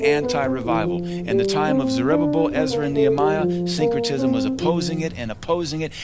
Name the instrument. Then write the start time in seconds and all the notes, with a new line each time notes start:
tuba
0.00 A3
0.22 B3
0.43 C4
0.65 E3
0.84 F3
1.29 G3
1.66 C4
2.09 D4
2.54 C4
2.70 A#3
2.94 A3
3.17 G3
3.38 F3
3.77 A#3
4.17 C4
4.60 F3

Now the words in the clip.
anti revival. In the time of Zerubbabel, Ezra, and Nehemiah, syncretism was opposing it and opposing it.